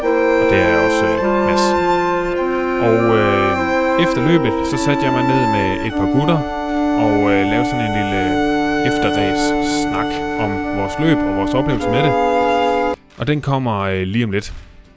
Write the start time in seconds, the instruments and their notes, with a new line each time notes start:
0.00 bassoon A#3, clarinet E4, flute C5, violin G5
0.61 bassoon A3
1.16 bassoon G3, clarinet F4, violin A5
1.77 bassoon F3
2.36 bassoon C4, violin G5
2.97 flute D5
3.54 clarinet E4, flute C5
4.14 flute A#4
4.71 bassoon C#4, flute A4, violin A5
5.89 bassoon D4, clarinet D4, violin F#5
8.23 bassoon D3
10.62 bassoon D4
11.78 bassoon B3, flute G#4, violin F5